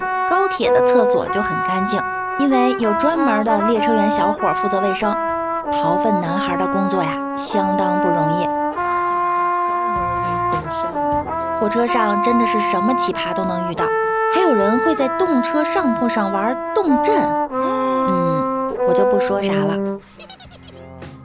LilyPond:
\new Staff \with { instrumentName = "trombone" } { \time 4/4 \tempo 4 = 96 fis'4 b4 fis'2 | g'8 e'8 cis'8 d'16 e'16 d'4 fis'4 | e'4 d'4 cis'2 | d'2 f'2~ |
f'4 e'8 d'8 e'4 f'4~ | f'4 e'4 a'2 | e'2. d'4 | c'2 b4 g4 | }